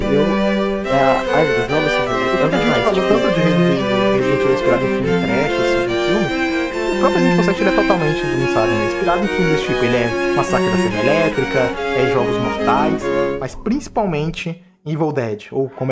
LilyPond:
<<
  \new Staff \with { instrumentName = "violin" } { \time 4/4 \tempo 4 = 143 d''2 e''4 fis''4 | g''4 e''4 f''4 dis''8 d''8 | dis''4 d''4 c''2 | f''2 g''2 |
a''2 g''4 gis''4~ | gis''2 fis''4 gis''4~ | gis''4 ais''4 gis''4 fis''4 | f''4 dis''2 cis''4 | }
  \new Staff \with { instrumentName = "violin" } { \time 4/4 b'2 c''2 | d''4 c''4 d''4 c''4~ | c''4 b'4 g'4 f'8 g'8 | a'8 ais'8 c''4 d''4 c''4~ |
c''1 | cis''4. c''8 ais'4 dis''4 | cis''2 c''4 ais'4 | gis'4. ais'8 gis'8 fis'8 f'4 | }
  \new Staff \with { instrumentName = "viola" } { \time 4/4 g'2. a'4 | g'2 gis'8 g'4. | gis'8 f'8 g'4 dis'8 d'8 c'4~ | c'4 f'2 e'4 |
f'2 e'4 f'4~ | f'2 fis'2 | f'4 fis'8 f'8 dis'4 cis'4~ | cis'2 c'4 gis4 | }
  \new Staff \with { instrumentName = "cello" } { \time 4/4 g2 c'4 b8 a8 | b4 c'4 b4 c'4 | f4 g4 c'8 ais8 a8 g8 | f8 g8 a4 ais4 c'8 ais8 |
a8 g8 f4 c'4 f'8 dis'8 | cis'8 c'8 ais4 dis'8 cis'8 b4 | cis'4 fis4 gis4 ais8 c'8 | cis'4 gis4 gis,4 cis4 | }
>>